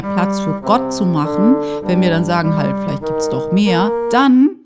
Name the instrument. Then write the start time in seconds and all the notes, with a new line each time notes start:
bassoon
0.02 G3
0.61 C3
1.22 D3
1.81 G2
2.41 G3
3.00 D#3
3.64 A#3